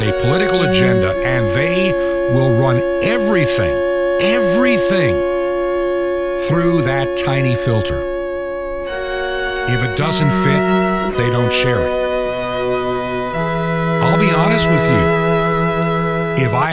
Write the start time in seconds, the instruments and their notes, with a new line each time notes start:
0.00 cello A#3, viola F#4, violin C#5 F#5
0.57 cello F#3
1.11 cello C#4, viola F4, violin G#5
8.86 cello A#3, violin F#5
8.92 viola F#4
9.98 cello F#3, violin A#4 E5
11.12 cello B3, violin B4 D#5
12.25 cello B2
13.32 cello E3, viola G#4, violin E5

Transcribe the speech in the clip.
a political agenda, and they will run everything, everything through that tiny filter. If it doesn't fit, they don't share it. I'll be honest with you. If I